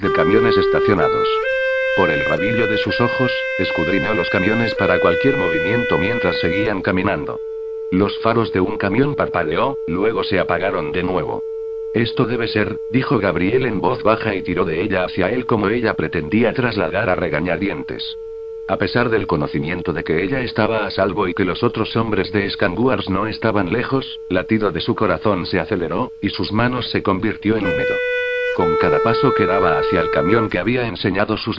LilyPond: \new Staff \with { instrumentName = "clarinet" } { \time 4/4 \tempo 4 = 63 g'4 a'8 c''4 b'8 c''4~ | c''4 b'2 a'4~ | a'1~ | a'1~ |
a'1~ | a'1~ | a'1~ | a'4 b'4 a'2 | }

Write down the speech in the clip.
de camiones estacionados. Por el rabillo de sus ojos, escudriñó los camiones para cualquier movimiento mientras seguían caminando. Los faros de un camión parpadeó, luego se apagaron de nuevo. Esto debe ser, dijo Gabriel en voz baja y tiró de ella hacia él como ella pretendía trasladar a regañadientes. A pesar del conocimiento de que ella estaba a salvo y que los otros hombres de Scanguars no estaban lejos, latido de su corazón se aceleró, y sus manos se convirtió en húmedo. Con cada paso que daba hacia el camión que había enseñado sus